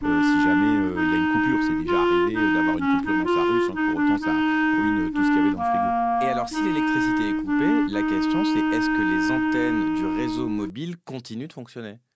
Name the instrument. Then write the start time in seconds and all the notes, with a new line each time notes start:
clarinet
0.01 D4
0.93 D#4
1.85 F4
2.32 D#4
2.78 C#4
3.03 D#4
3.24 F4
3.72 D#4
3.95 D4
4.19 D#4
5.11 D4
5.55 A#3
6.51 D#4
7.44 D4
7.90 D#4